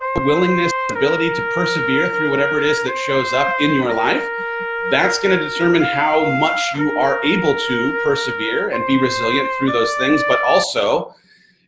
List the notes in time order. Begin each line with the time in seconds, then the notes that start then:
0.00 C5
0.95 A#4
2.87 C5
3.85 A#4
5.78 F5
6.77 A#4
8.72 C5
9.67 D5